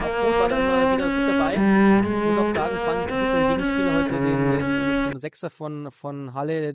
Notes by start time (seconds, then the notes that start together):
0.00 A#3
0.49 C4
1.00 C#4
1.55 G3
2.03 G#3
2.57 A#3
3.09 C4
3.59 C#4
4.10 C#3
4.60 C#4